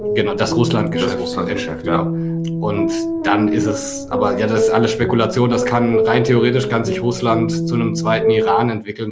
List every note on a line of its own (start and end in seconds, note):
0.00 0.45 G#3
0.47 0.92 E3
0.92 1.83 B3
1.83 2.74 E3
2.75 3.20 E4
3.20 3.64 D#4
3.64 4.09 C#4
4.11 4.55 B3
4.55 5.00 A3
5.00 5.46 F#3
5.48 5.90 B3
5.90 6.33 A3
6.33 6.78 G#3
6.84 7.28 F#3
7.28 8.19 E3
8.20 8.65 A3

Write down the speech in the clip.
Genau, das Russlandgeschäft. Das Russlandgeschäft, genau. ja. Und dann ist es, aber ja, das ist alles Spekulation. Das kann rein theoretisch kann sich Russland zu einem zweiten Iran entwickeln.